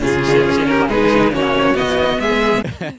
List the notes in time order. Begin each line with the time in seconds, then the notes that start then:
0.00 C#3 C#4 F4 G#4
0.45 C#4
0.66 G4 A#4
0.88 G#3 D#4 G#4 B4
1.32 A#3 C#4 F#4 C#5
1.74 B3 D#5
2.19 G#3 G#4 E5